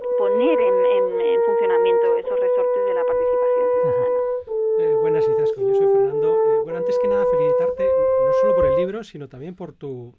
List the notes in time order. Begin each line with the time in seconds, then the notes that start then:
0.00 B4
1.11 A#4
2.23 B4
4.47 A4
5.57 G4
6.10 A4
6.68 B4
7.76 C5